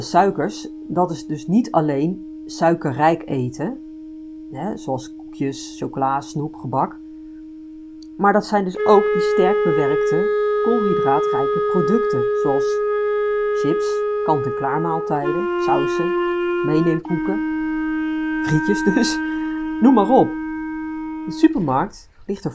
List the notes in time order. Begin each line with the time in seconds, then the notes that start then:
0.00 D#4
8.74 G#4
15.22 F4
17.04 D#4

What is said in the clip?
suikers. Dat is dus niet alleen suikerrijk eten, hè, zoals koekjes, chocola, snoep, gebak. Maar dat zijn dus ook die sterk bewerkte, koolhydraatrijke producten, zoals chips, kant-en-klaar maaltijden, sausen, meeneemkoeken, frietjes dus, noem maar op. De supermarkt ligt er